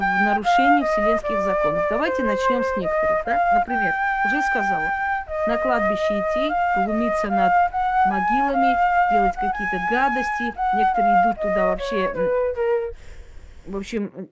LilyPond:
\new Staff \with { instrumentName = "flute" } { \time 4/4 \tempo 4 = 148 g''4 f''4 dis''4 d''4~ | d''4 c''2 dis''4 | f''4 g''2.~ | g''4 dis''2. |
f''4 dis''4 f''4 fis''4 | gis''4 f''2 fis''8 gis''8~ | gis''2 fis''4 f''4 | dis''4 cis''4 b'4 ais'4 | }